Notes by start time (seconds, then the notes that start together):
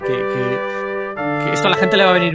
0.00 G3 G4 B4 D5
1.15 D3 A4 D5 F5
1.73 A3 C#5 E5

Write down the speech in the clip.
que, que, que esto a la gente le va a venir